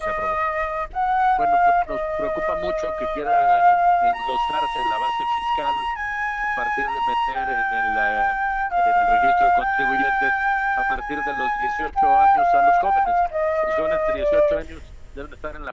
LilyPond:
\new Staff \with { instrumentName = "flute" } { \time 4/4 \tempo 4 = 131 dis''2 fis''4 f''4 | dis''2. f''4~ | f''4 ais''2.~ | ais''4 gis''2 ais''4 |
g''2. f''4~ | f''4 g''2. | gis''2 g''4 f''4 | g''8 f''8 dis''2 d''4 | }